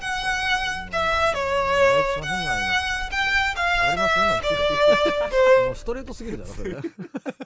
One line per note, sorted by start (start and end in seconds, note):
0.00 0.88 F#5
0.92 1.34 E5
1.34 2.21 C#5
2.22 3.10 F#5
3.11 3.55 G5
3.56 3.96 F5
3.96 4.40 E5
4.43 5.30 D5
5.30 5.74 C5